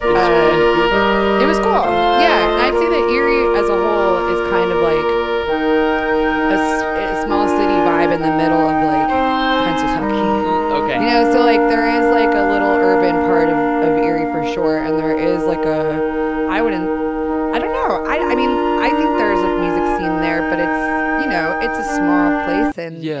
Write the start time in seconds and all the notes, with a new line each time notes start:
0.00 A#3 F4 A#4 D5
0.89 G3 G4 D#5
1.81 A3 F4 C5 F5
2.27 D#5
2.70 A#3 A#4 D5
5.45 D#3 D#4 G5
6.35 D#4
7.27 D4 F4 G#5
8.18 D#4 G5
9.08 C4 C5
9.54 G#5
9.98 G3 A#4 A#5
10.43 G#3
10.90 A#3 D4 F5
14.55 D#3 D#4 G5
17.27 D#4
18.14 D4 F4 A#5
18.84 D#4
19.11 F4
19.58 G#5
19.99 D#4 G5
21.83 D4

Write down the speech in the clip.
It's uh, kind of groovy. It was cool. Yeah. And I'd say that Erie as a whole is kind of like a, s- a small city vibe in the middle of like Pennsylvania. Okay. You know, so like there is like a little urban part of, of Erie for sure. And there is like a, I wouldn't, I don't know. I, I mean, I think there's a music scene there, but it's, you know, it's a small place and Yeah.